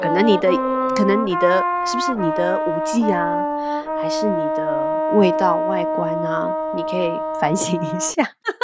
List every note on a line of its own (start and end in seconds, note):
0.00 0.43 D4
0.44 1.29 C4
1.30 2.15 F4
2.17 3.00 D#4
3.00 3.85 D4
3.85 8.13 D#4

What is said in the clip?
可能你的可能你的是不是你的舞技啊？还是你的味道、外观啊，你可以反省一下。